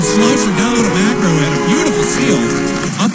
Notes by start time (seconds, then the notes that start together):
0.00 G#3 D#4 G#4 B4
0.48 A#3 C#4 F#4 A#4
0.76 B3
0.98 C#4 G#4
1.48 F4
1.68 D#4
1.94 C#3 F4
2.41 C#4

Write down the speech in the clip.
Slicer down to Macro. Had a beautiful seal. Up